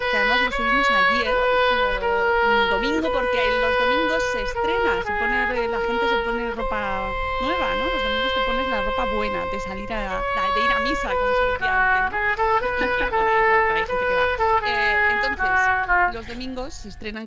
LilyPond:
\new Staff \with { instrumentName = "oboe" } { \time 4/4 \tempo 4 = 119 b'4 cis''4. b'4. | ais'2 b'2~ | b'4 ais'4 gis'4 ais'4~ | ais'4 c''2.~ |
c''1 | cis''2 b'4 fis'4 | gis'8 a'8 b'4 a'4. b'8~ | b'8 a'8 gis'4. fis'4 f'8 | }